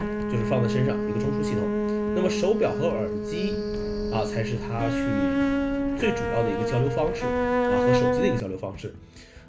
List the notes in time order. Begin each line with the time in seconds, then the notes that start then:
0.00 G#3
4.79 C#4
6.02 A#3
7.20 B3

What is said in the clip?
就是放在身上一个中枢系统。那么手表和耳机啊，才是它去最主要的一个交流方式。啊，和手机的一个交流方式。